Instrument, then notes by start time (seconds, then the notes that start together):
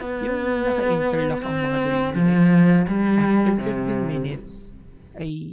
cello
0.00 B3
1.42 C4
2.14 F3
2.87 G3
3.57 C3